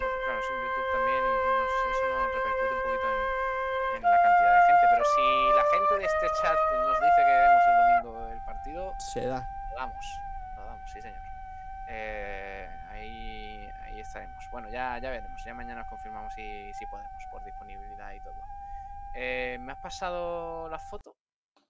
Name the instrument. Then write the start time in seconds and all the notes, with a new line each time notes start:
flute
0.00 C5
4.03 F5
5.00 D5
6.01 D#5
7.00 F5
8.00 G5